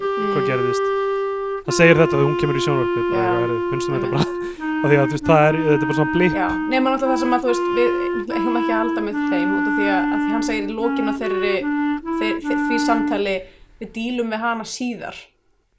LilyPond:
\new Staff \with { instrumentName = "clarinet" } { \time 4/4 \tempo 4 = 145 g'1 | f'1~ | f'2. dis'4~ | dis'8 d'8 dis'2.~ |
dis'4 e'4 f'2 | e'2 d'2~ | d'2 cis'4 fis'4 | d'4 e'4 d'2 | }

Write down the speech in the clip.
hvað Mm. gerðist hann segir þetta þegar hún kemur í sjónvarpið hunstum þetta bara. Að þú veist, það er, þetta er bara svona blip. Nema náttúrulega það sem að þú veist við eigum ekki að halda með þeim út af því að, að hann segir í lokin á þeirri þeir, þeir, því samtali við dílum við hana síðar.